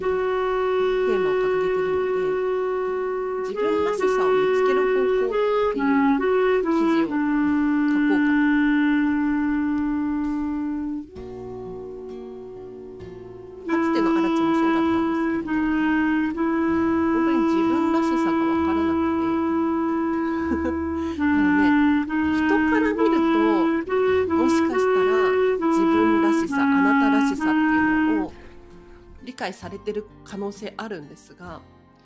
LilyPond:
\new Staff \with { instrumentName = "clarinet" } { \time 4/4 \tempo 4 = 68 fis'1 | gis'8 fis'4. gis'8 cis'8 fis'8 e'8 | d'1~ | d'8 fis'2. e'8~ |
e'4. dis'4 e'4.~ | e'1 | d'4 dis'4 e'4 fis'8 e'8 | fis'4 e'4 cis'4 dis'4 | }